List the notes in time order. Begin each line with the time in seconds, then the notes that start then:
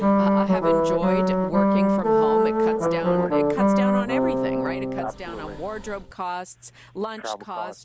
0.00 G3
0.47 F#3
0.60 E3
1.01 F#3
1.51 G3
2.02 A3
2.79 E3
3.03 F3
3.29 D3
3.57 G3
4.06 C3